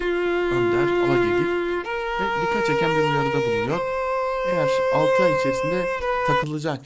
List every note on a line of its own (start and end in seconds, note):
0.00 1.84 F4
1.84 3.68 A#4
3.71 6.00 C5
6.00 6.44 B4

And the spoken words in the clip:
Önder Alagedik ve dikkat çeken bir uyarıda bulunuyor. Eğer 6 ay içerisinde takılacak